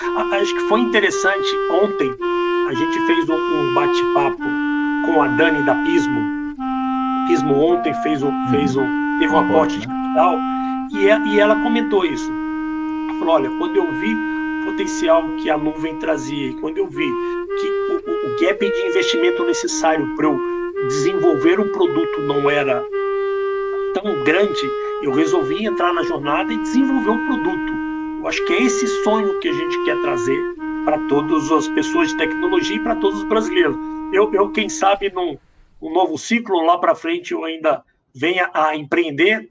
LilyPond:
\new Staff \with { instrumentName = "clarinet" } { \time 4/4 \tempo 4 = 55 f'4 g'4 f'8 e'8 f'4 | d'2 c'4 ais8 c'8 | d'4 c'4 d'4 dis'4~ | dis'2.~ dis'8 f'8 |
g'8 gis'8 ais'4 dis'8 f'8 g'4 | gis'4 g'4 gis'4 g'8 f'8 | dis'2 g'4 f'4 | dis'1 | }